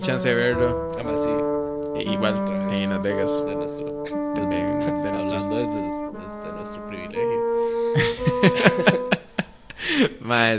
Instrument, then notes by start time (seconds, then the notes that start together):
bassoon
0.00 F#3
0.49 E3
1.01 D3
2.04 G3
3.06 D3
4.08 D4
6.11 G#3
7.13 A#3
8.15 B3